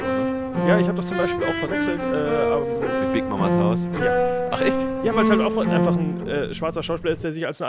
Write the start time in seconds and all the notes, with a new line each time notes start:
0.00 C4
0.55 F3
1.11 F4
1.40 E4
1.71 D4
1.97 C4
2.25 A#3
2.85 C4
3.38 F3
3.99 B3
4.53 C4
5.10 A3
5.64 F3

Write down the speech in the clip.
auch, ne? Ja, ich habe das zum Beispiel auch verwechselt. Äh, ähm, Mit Big Mamas Haus. ja. Ach echt? Ja, weil es halt auch einfach ein äh, schwarzer Schauspieler ist, der sich als eine